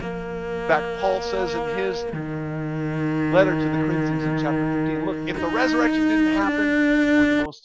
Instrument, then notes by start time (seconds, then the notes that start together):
cello
0.00 A#3
2.13 D#3
5.37 D#4
6.42 D4